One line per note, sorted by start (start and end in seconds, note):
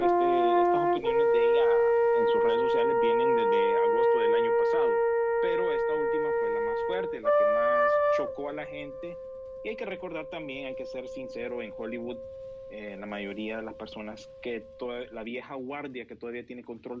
0.00 1.02 F4
1.03 7.23 A#4
7.23 8.26 D5
8.26 15.24 C5